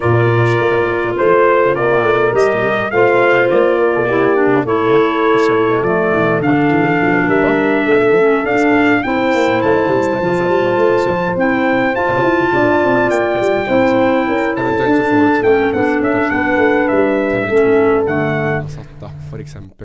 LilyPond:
<<
  \new Staff \with { instrumentName = "trumpet" } { \time 4/4 \tempo 4 = 103 d''2 c''4 d''4 | dis''4 f''4 d''2 | cis''2 d''4 f''4~ | f''8 e''2 f''4 g''8~ |
g''8 a''2. g''8~ | g''8 a''2 g''4.~ | g''4 a''4. g''8 fis''8 e''8 | fis''4 e''2 fis''4 | }
  \new Staff \with { instrumentName = "horn" } { \time 4/4 ais'2 c''4 ais'4~ | ais'4 c''4. ais'16 a'16 g'4 | a'1~ | a'8 ais'4 a'2 c''8~ |
c''1~ | c''4. d''2 c''8~ | c''8 ais'8 a'2. | b'2 a'2 | }
  \new Staff \with { instrumentName = "clarinet" } { \time 4/4 f'1 | g'4 f'2 e'8 d'8 | e'2 a4 d'4~ | d'2 cis'8 d'4 e'8~ |
e'4. f'2 e'8~ | e'8 f'2. e'8~ | e'4. d'4 cis'8 d'4~ | d'2 cis'4 a4 | }
  \new Staff \with { instrumentName = "tuba" } { \time 4/4 ais,4 ais4 a4 ais8 a8 | g4 a4 ais2 | a2 f8 e8 d8 e8 | f8 g4 a4 d'4 c'8 |
ais8 a8 g8 f8 g8 a8 f8 c'8~ | c'8 f'8 e'8 d'8 c'8 ais8 g8 c'8~ | c'8 cis'4 d'4 a8 b8 cis'8 | b8 a8 g4 a4 d4 | }
>>